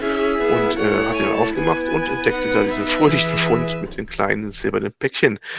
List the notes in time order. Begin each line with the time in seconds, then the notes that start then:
0.00 C#4 E4 G#4 E5
0.38 B3
0.75 A3 C#5 F#5
1.14 G#5
1.32 A5
1.53 B3 B4 G#5
2.29 D#4 F#5
2.69 E5
3.07 E3 G#4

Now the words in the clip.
und äh, hat ihn dann aufgemacht und entdeckte da diesen fröhlichen Fund mit den kleinen silbernen Päckchen.